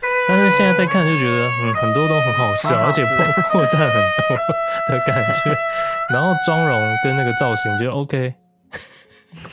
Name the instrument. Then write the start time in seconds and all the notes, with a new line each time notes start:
trumpet
0.02 B4
0.87 C#5
1.74 D#5
2.64 E5
3.49 D#5
4.37 E5
6.08 F#5